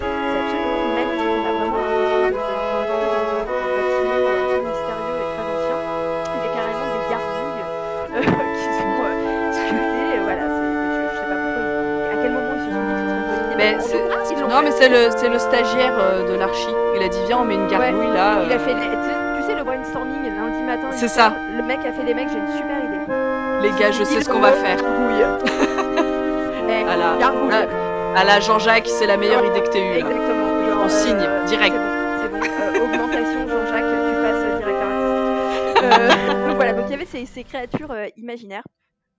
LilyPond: <<
  \new Staff \with { instrumentName = "clarinet" } { \time 4/4 \tempo 4 = 52 cis''4. dis''8 e''4 dis''4 | e''2. a''4 | g''4 fis''2 g''4 | d''4 f''4 d''4 dis''4 |
f''4 g''2. | gis''4 g''8 f''8 dis''2~ | dis''4 d''4 dis''4 f''4 | g''4 f''4 dis''4 d''4 | }
  \new Staff \with { instrumentName = "saxophone" } { \time 4/4 gis'4 a'4 b'8 cis''8 b'4~ | b'2. a'4~ | a'2. ais'4~ | ais'4 c''4 ais'4. a'8 |
ais'1 | c''4 g'2 f'4 | a'4 ais'4 a'4 ais'4~ | ais'2 g'2 | }
  \new Staff \with { instrumentName = "cello" } { \time 4/4 e'4. fis'8 gis'4 fis'4 | gis'2. e'4~ | e'4 d'2. | g'4 f'2 dis'4 |
f'4 dis'2.~ | dis'4 d'4 dis'4 c'4 | f'2 dis'4 f'4 | dis'4 d'4 c'4 b4 | }
  \new Staff \with { instrumentName = "bassoon" } { \time 4/4 cis'8 b8 a4 gis8 a8 b4 | e2. cis'4~ | cis'4 d'4 d4 g8 a8 | ais4 a4 ais4 c'4 |
d'4 dis'2 d'4 | c'4 b4 c'4 a4 | f4 ais4 c'4 d'4 | dis'4 ais4 c'4 g4 | }
>>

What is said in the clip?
c'est absolument magnifique. On a vraiment l'impression de, d'entrer dans un bâtiment un peu mystérieux et très ancien il y a carrément des gargouilles euh, qui sont euh, sculptées. voilà, c'est, je, ne sais pas pourquoi, à quel moment ils se sont dit que ce serait une bonne idée. Mais, en tout cas, ils l'ont non, mais c'est le, c'est le stagiaire euh, de l'archi. Il a dit viens, on met une gargouille là. Il a fait, tu, sais, le brainstorming lundi matin. C'est ça. Le mec a fait les mecs, j'ai une super idée. Les gars, je sais ce qu'on va faire. Gargouille. eh, gargouille à la Jean-Jacques, c'est la meilleure idée que tu eu. Exactement. Genre, On signe, euh, direct. C'est bon, c'est bon. Euh, augmentation, Jean-Jacques, tu passes directeur artistique. Euh, donc voilà, donc il y avait ces, ces créatures imaginaires